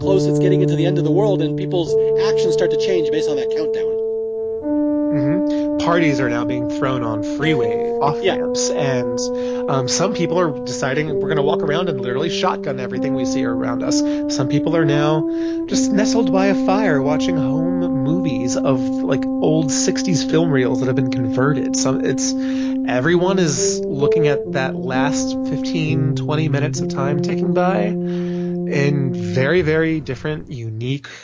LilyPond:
\new Staff \with { instrumentName = "tuba" } { \time 4/4 \tempo 4 = 65 d2 a2~ | a4 d'2. | ais4 b2. | g2 c'4 d'4 |
e'4 c'2.~ | c'1~ | c'4 f8 g8 a8 f8 c'4 | c4 f2. | }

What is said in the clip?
close it's getting into the end of the world and people's actions start to change based on that countdown. Mm-hmm. Parties are now being thrown on freeway off ramps, yeah. and um, some people are deciding we're going to walk around and literally shotgun everything we see around us. Some people are now just nestled by a fire watching home movies of like old 60s film reels that have been converted. So it's everyone is looking at that last 15, 20 minutes of time ticking by in very, very different, unique,